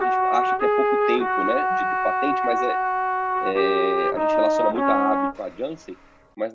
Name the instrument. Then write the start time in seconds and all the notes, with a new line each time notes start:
trombone
0.00 F#4
0.59 G#4
1.19 F#4
3.55 G4
4.15 D#4
4.75 C#4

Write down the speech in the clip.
gente acha que é pouco tempo, né, de, de patente, mas é, é, a gente relaciona muito a AB com a Janssen, mas